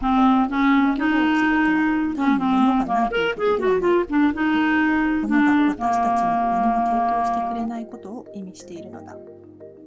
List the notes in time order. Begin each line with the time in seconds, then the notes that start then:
0.01 C4
0.49 C#4
0.97 D#4
2.17 C#4
2.38 C4
2.86 A#3
3.10 A#4
3.37 G#4
3.59 F#4
3.80 F4
4.09 D4
4.33 D#4
5.26 D4
5.78 A#3